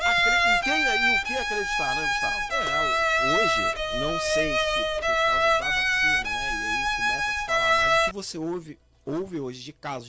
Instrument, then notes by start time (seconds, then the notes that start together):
violin
0.00 F5
0.61 G5
1.24 G#5
2.50 E5
3.76 D#5
5.01 E5
5.61 F#5
6.24 G#5
7.47 E5